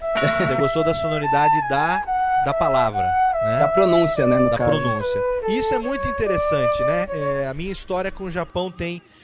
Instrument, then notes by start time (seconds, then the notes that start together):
flute
0.00 E5
1.22 A5
1.62 G#5
2.05 F#5
2.48 E5
2.91 F#5
3.33 E5
4.15 D5
4.58 C#5
4.99 B4
5.41 A4
5.82 C#5
6.24 D5
7.06 C#5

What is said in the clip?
Você gostou da sonoridade da, da palavra, né? Da pronúncia, né, no da caso. pronúncia. E isso é muito interessante, né? É, a minha história com o Japão tem